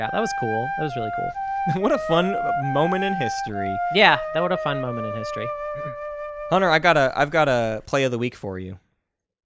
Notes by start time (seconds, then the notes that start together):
0.00 G5
0.88 F5
1.33 G5
1.79 D#5
2.21 F5
2.62 G5
3.52 F5
3.97 D#5
4.85 D5